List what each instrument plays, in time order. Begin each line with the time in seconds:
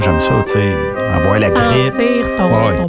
0.00 tuba C4, trombone D#4, horn G4, trumpet C5
0.44 tuba G3, trombone G4, horn B4, trumpet D5
0.94 tuba C4, horn C5, trumpet D#5
1.42 tuba G3, horn B4, trumpet D5
1.91 tuba C4, horn C5, trumpet D#5
2.42 trombone G#4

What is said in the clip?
j'aime ça, tu sais, avoir la grippe. Sentir ton, Ouais. ton